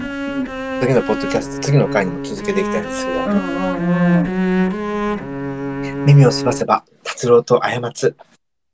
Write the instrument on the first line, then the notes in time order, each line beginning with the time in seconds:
cello
0.00 C#4
0.46 C4
0.97 C#4
1.41 C#3
2.40 G#3
2.83 C4
3.32 C#4
3.78 F3
4.26 F#3
4.71 G#3
5.19 C#3